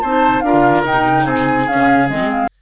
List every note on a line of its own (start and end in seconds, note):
0.00 0.42 C4
0.00 0.44 D#4
0.00 0.43 C5
0.00 0.40 A5
0.40 0.83 D4
0.40 0.85 F4
0.40 1.25 A#4
0.40 0.82 F5
0.83 1.25 D#4
0.83 1.68 D#4
0.83 1.28 G5
1.25 1.67 C4
1.25 2.48 G#4
1.25 1.67 G#5
1.67 2.08 C#4
1.67 2.09 C#4
1.67 2.09 F5
2.08 2.48 G#3
2.08 2.48 C4
2.08 2.30 D#5
2.30 2.48 F5